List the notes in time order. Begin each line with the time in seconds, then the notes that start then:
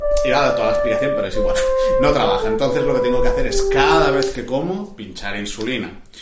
0.00 D5
1.33 C5
2.17 B4
2.39 A4
2.61 B4
3.47 G4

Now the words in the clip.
y a toda la explicación, pero es igual. No trabaja. Entonces lo que tengo que hacer es cada vez que como, pinchar insulina.